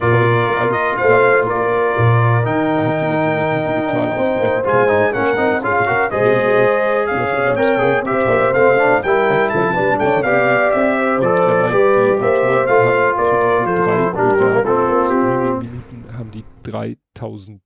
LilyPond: <<
  \new Staff \with { instrumentName = "trumpet" } { \time 4/4 \tempo 4 = 123 d''4. dis''8 f''4 d''4~ | d''4 g''2.~ | g''4. gis''4 fis''4 f''8~ | f''8 dis''2 f''4 g''8~ |
g''8 e''4 f''4 g''4 a''8~ | a''8 g''8 f''4 e''4 d''4~ | d''4 e''4 f''4 d''4 | c''4 ais'4 a'4 g'4 | }
  \new Staff \with { instrumentName = "horn" } { \time 4/4 ais'2 c''4 ais'4~ | ais'1~ | ais'8 c''2 ais'4 gis'8 | ais'8 c''2 cis''4.~ |
cis''8 c''2 ais'4 a'8 | b'8 cis''8 d''4. c''4. | b'4 c''2 ais'4 | a'4 g'4 f'2 | }
  \new Staff \with { instrumentName = "trombone" } { \time 4/4 f'1~ | f'4 dis'2.~ | dis'4. f'8 dis'8 cis'8 dis'8 f'8 | fis'8 gis'2. ais'8 |
gis'8 g'4 c'8 d'8 e'4. | d'4 g'2 a'4 | g'2 f'2~ | f'8 e'8 d'8 c'16 ais16 c'2 | }
  \new Staff \with { instrumentName = "tuba" } { \time 4/4 ais,4 ais4 a4 ais4 | ais,4 dis2~ dis8 dis'8 | d'8 c'8 ais8 gis4 ais8 c'8 cis'8~ | cis'8 gis2 cis'4 c'8 |
ais8 c'8 ais8 a4 g4 f8 | g8 a8 b4 c'4 f4 | g4 ais4 a4 ais4 | f4 g4 a8 ais8 c'4 | }
>>